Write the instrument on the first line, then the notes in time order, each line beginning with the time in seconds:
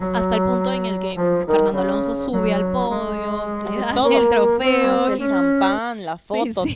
bassoon
0.00 F#3
1.15 F3
1.46 D#3
1.72 C#3
2.32 F#3
2.89 G#3
4.02 A#3
4.62 C4
5.18 C#4